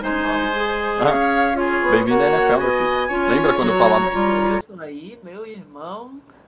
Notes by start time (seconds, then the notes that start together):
0.00 G#3 D#4 C5 G#5
0.55 G#4
1.04 C#4 C#5 F5
1.53 F4 G#4 C#5
1.82 B3
2.05 A#3 F#4 C#5 F#5
2.56 B3 D#5 G#5
3.08 C#4 F4 C#5
3.60 F#3 F#4 A#5
4.11 G3 F4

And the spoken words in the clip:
dando mal, viu? Ah, bem-vindo à NFL, meu filho. Lembra quando eu falava. Zach Wilson aí, meu irmão.